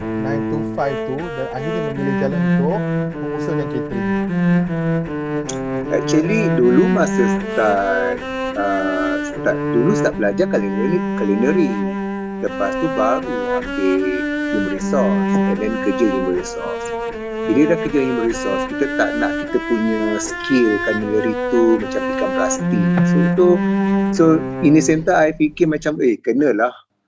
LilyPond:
\new Staff \with { instrumentName = "cello" } { \time 4/4 \tempo 4 = 77 a,4 a8 ais8 a8 g8 f8 e8 | d4 g8 f8 e8 d8 c8 d8 | e8 fis8 g8 a8 b8 c'8 d'4 | d4 g2. |
c'4 b8 cis'8 d'4 g4 | c'4 ais4 a4 ais8 c'8 | d'4 e'4 f'4 b4 | c'4 f4 g4 c4 | }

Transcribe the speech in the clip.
9 to 5 tu dan akhirnya memilih jalan untuk mengusahakan catering? Actually dulu masa start uh, start dulu start belajar culinary, culinary. Lepas tu baru ambil human resource and then kerja human resource. Bila dah kerja human resource, kita tak nak kita punya skill culinary tu macam become rusty. So tu so in the center I fikir macam eh kenalah